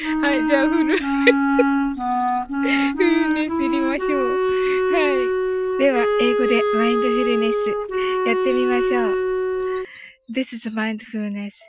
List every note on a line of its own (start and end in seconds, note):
0.00 0.98 D#4
0.98 1.95 C#4
1.95 2.44 B3
2.49 2.94 C#4
2.94 3.43 D#4
3.46 3.95 E4
3.97 5.90 F#4
5.90 7.86 G#4
7.88 9.85 F#4